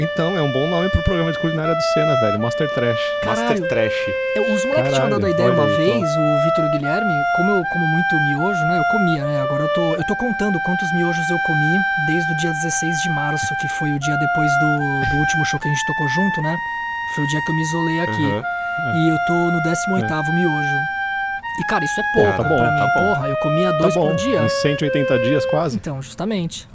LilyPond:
\new Staff \with { instrumentName = "clarinet" } { \time 4/4 \tempo 4 = 75 d''2 e''4 d''4~ | d''8 c''2 d''4 e''8~ | e''8 f''4 g''4 f''4 d''8~ | d''8 g''2.~ g''8~ |
g''4. f''4 g''4 a''8~ | a''8 ais''2~ ais''8 f''4~ | f''4 g''4.~ g''16 ais''16 gis''4 | f''4 dis''4 cis''4 c''4 | }